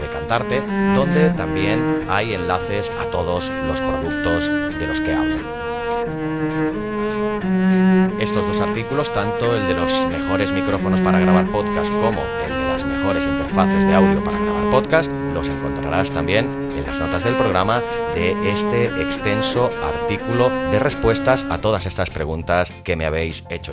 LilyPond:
\new Staff \with { instrumentName = "cello" } { \time 4/4 \tempo 4 = 89 ais8 gis8 g8 f8 dis4 ais4~ | ais4 c'4 d'4 dis'4 | ais4 dis4 gis4 fis4 | gis4 ais4 c'4 cis'4 |
fis4 gis4 ais8 c'8 cis'4 | g4 gis4 cis2~ | cis4 cis'8 c'8 ais4 gis4 | cis'8 c'8 ais4 c'4 cis'4 | }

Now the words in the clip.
decantarte, donde también hay enlaces a todos los productos de los que hablo. Estos dos artículos, tanto el de los mejores micrófonos para grabar podcast como el de las mejores interfaces de audio para grabar podcast, los encontrarás también en las notas del programa de este extenso artículo de respuestas a todas estas preguntas que me habéis hecho